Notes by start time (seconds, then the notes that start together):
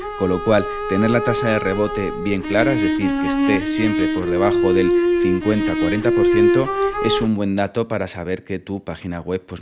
0.00 G#4
2.43 D#4
3.00 C#4
3.60 D#4
4.23 F4
5.41 D#4
6.03 F4
6.65 G4
6.92 G#4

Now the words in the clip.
Con lo cual, tener la tasa de rebote bien clara, es decir, que esté siempre por debajo del 50-40%, es un buen dato para saber que tu página web pues,